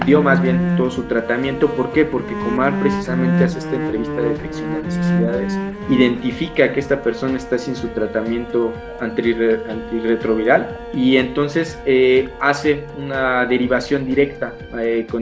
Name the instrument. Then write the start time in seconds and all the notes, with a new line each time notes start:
cello
0.00 F3
0.85 A#3
2.17 G#3
2.60 G3
3.07 F3
3.51 D#3
3.94 D3
4.41 D#3
4.84 F3
5.29 G3
5.72 G#3
6.18 A#3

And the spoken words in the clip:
dio más bien todo su tratamiento. ¿Por qué? Porque Comar precisamente hace esta entrevista de detección de necesidades, identifica que esta persona está sin su tratamiento antirretroviral y entonces eh, hace una derivación directa con